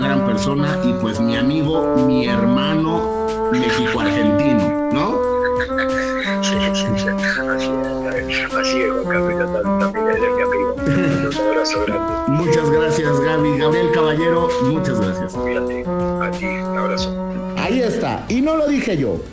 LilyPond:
\new Staff \with { instrumentName = "bassoon" } { \time 4/4 \tempo 4 = 106 g4 fis4 cis4 d4 | g4 a2 d'4~ | d'4 b4 c'4 g4~ | g4 c2 c'4 |
f4 g8 a8 b4 cis'4 | dis'4 e'4 ais4 b4 | ais4 b4 fis4 b,4 | f4 fis2. | }